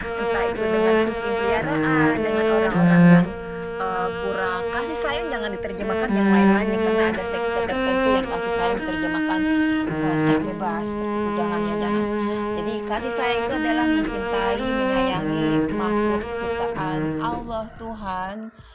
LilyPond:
\new Staff \with { instrumentName = "cello" } { \time 4/4 \tempo 4 = 111 ais4 a4 ais4 dis4 | a4 f4 ais2~ | ais2~ ais8. a8 g8.~ | g16 a4 ais4 c'4 ais8.~ |
ais16 dis'2 dis4 gis8.~ | gis1 | ais4 dis'4 ais4 c'4 | dis4 gis4 ais4 dis4 | }